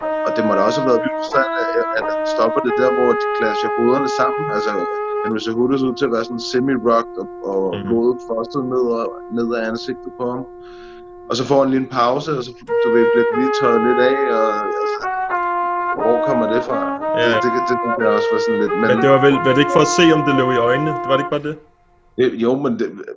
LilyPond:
\new Staff \with { instrumentName = "trombone" } { \time 4/4 \tempo 4 = 90 dis'2 e'4 dis'4 | gis'1 | f'1~ | f'1~ |
f'2. ais'4 | gis'2~ gis'8 fis'8 f'4 | dis'4 cis'8 dis'8 f'4 ais'4 | gis'8 fis'8 f'2. | }